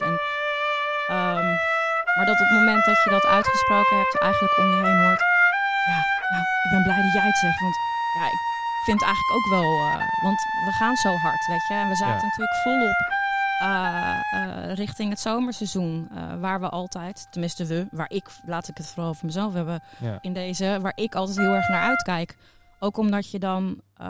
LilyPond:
\new Staff \with { instrumentName = "trumpet" } { \time 4/4 \tempo 4 = 87 d''2 e''4 f''4 | e''8 d''8 c''4 d''4 e''8 f''8 | g''4 fis''4 g''4 ais''4~ | ais''4 c'''4 ais''8 a''4.~ |
a''2 f''4 g''4 | gis''4 g''2.~ | g''1~ | g''2. f''4 | }